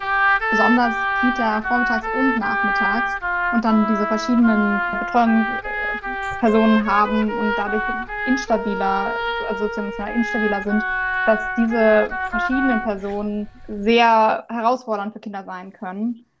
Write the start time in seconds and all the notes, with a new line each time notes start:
0.00 G4
0.40 A4
0.81 G4
1.62 F#4
2.01 A4
2.40 G4
3.20 F4
3.65 E4
4.41 F4
5.25 G4
5.62 G#4
6.02 G4
6.46 C5
6.83 C#5
7.04 B4
7.27 A#4
7.65 F#4
8.07 G#4
8.47 A#4
10.06 G#4
10.67 F#4
11.69 G#4
12.09 F#4
12.31 F4
12.50 F#4